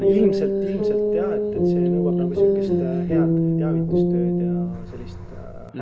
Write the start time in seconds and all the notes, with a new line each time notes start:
0.00 G3
0.77 G#3
1.56 F3
2.35 G3
2.67 F3
3.09 E3
3.91 F3